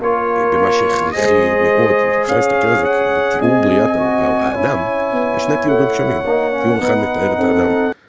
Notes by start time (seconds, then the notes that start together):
0.00 A#3 F4 A#4 C#5
1.11 G#3 G#4 C5 D#5
2.26 C#4 C#5 F5
2.84 F#5
3.39 C4 D#5 G#5
3.97 F#4
4.51 C#4 E4 C#5
5.11 B3
5.65 A3 F#5
6.25 A#3 D#4
6.51 C#4
6.79 B3 D#4 B4
7.37 C4 A4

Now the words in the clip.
אה, במה שהכרחי מאוד. אפשר להסתכל על זה בתיאור בריאת העול- האדם, יש שני תיאורים שונים. תיאור אחד מתאר את האדם